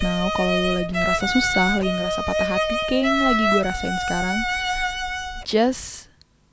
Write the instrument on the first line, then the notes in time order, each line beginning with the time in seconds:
violin
0.00 D#5
0.93 E5
1.20 F#5
1.82 D#5
3.02 E5
3.63 F#5